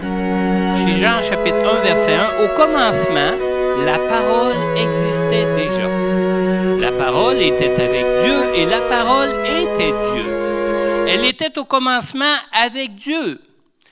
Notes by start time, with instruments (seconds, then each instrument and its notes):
0.00 cello F#3, viola C#4, violin A#4 F#5
1.11 cello G#3, viola G#4, violin B4 E5
2.25 cello A#3, viola F#4, violin C#5
3.38 cello B3, violin B4 D#5
4.52 cello E3, viola G#4, violin C#5
5.65 cello F#3, viola F#4, violin A#4
6.78 cello B2, violin B4 D#5
7.92 cello B3
8.49 cello A#3
9.05 cello G#3, viola G#4, violin E5
9.62 violin D#5
10.18 violin F4 C#5, viola A#4